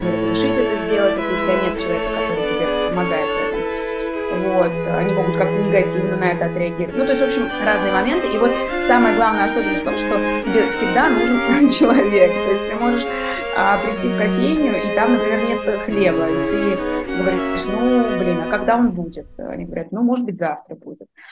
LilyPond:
<<
  \new Staff \with { instrumentName = "violin" } { \time 4/4 \tempo 4 = 102 cis''4. d''8 e''4 cis''4 | d''4 cis''4 b'2~ | b'2.~ b'8. g''16~ | g''4.~ g''16 dis''4 f''4 g''16~ |
g''8. gis''4 fis''4 f''4 dis''16~ | dis''4.~ dis''16 f''2 dis''16~ | dis''2. cis''4~ | cis''4 fis''8 e''8 dis''2 | }
  \new Staff \with { instrumentName = "violin" } { \time 4/4 a'2 b'4 a'4~ | a'8 gis'8 a'2 gis'8 fis'8 | gis'2.~ gis'8. a'16~ | a'8. d''4 c''4. ais'8.~ |
ais'8. c''4 ais'4 gis'8 ais'8 c''16~ | c''4.~ c''16 cis''2~ cis''16~ | cis''8. c''2~ c''16 gis'4~ | gis'4 fis'2. | }
  \new Staff \with { instrumentName = "viola" } { \time 4/4 e'1 | d'4 e'2.~ | e'1~ | e'8. d'4 g'4 f'4 dis'16~ |
dis'16 d'8 dis'4 cis'8 dis'8 f'8 g'8 gis'16~ | gis'2~ gis'8. ais'4~ ais'16~ | ais'8. gis'2~ gis'16 e'4~ | e'8 dis'8 cis'4 b2 | }
  \new Staff \with { instrumentName = "cello" } { \time 4/4 a,4 a4 gis4 a4 | b4 cis'8 d'8 e'2 | e2.~ e8. cis'16~ | cis'8. b4 c'4 d'4 dis'16~ |
dis'8. gis4 ais8 c'8 cis'4 gis16~ | gis4.~ gis16 cis'8 c'8 ais8 gis8 fis16~ | fis8. gis2~ gis16 cis4 | cis'8 b8 ais4 b2 | }
>>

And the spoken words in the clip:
не разрешить это сделать, если у тебя нет человека, который тебе помогает в этом. Вот, они могут как-то негативно на это отреагировать. Ну, то есть, в общем, разные моменты. И вот самая главная особенность в том, что тебе всегда нужен человек. То есть ты можешь а, прийти в кофейню, и там, например, нет хлеба, и ты говоришь, ну, блин, а когда он будет? Они говорят, ну, может быть, завтра будет.